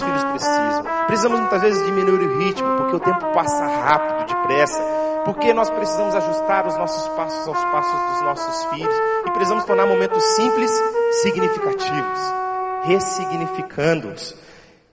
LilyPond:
\new Staff \with { instrumentName = "trombone" } { \time 4/4 \tempo 4 = 140 cis'4 d'4 e'4 fis'4 | g'2 c'4 f'8 dis'8 | d'4 dis'4 f'4 dis'4~ | dis'8 d'8 dis'2.~ |
dis'4. f'2 e'8~ | e'8 a'4 f'4 ais'4 a'8~ | a'4. ais'4 a'8 g'8 fis'8~ | fis'1 | }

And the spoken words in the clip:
filhos precisam. Precisamos muitas vezes diminuir o ritmo, porque o tempo passa rápido, depressa. Porque nós precisamos ajustar os nossos passos aos passos dos nossos filhos. E precisamos tornar momentos simples significativos, ressignificando-os.